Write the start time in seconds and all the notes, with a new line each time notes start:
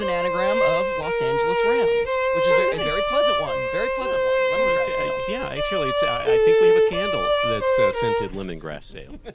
0.00 C5
1.02 A#4
2.05 C5
2.77 D5
3.45 C5
5.55 D5
6.24 A4
6.92 D5
7.60 C5
7.93 A#4